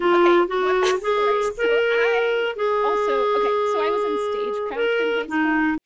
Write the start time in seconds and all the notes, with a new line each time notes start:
0.00 F4
0.47 F#4
1.01 G#4
1.57 A#4
2.56 G#4
4.74 A#4
5.28 D#4